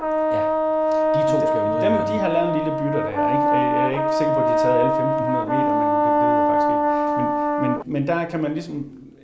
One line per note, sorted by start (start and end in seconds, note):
0.00 3.12 D#4
3.14 3.92 D4
3.95 5.46 D#4
5.46 7.80 D4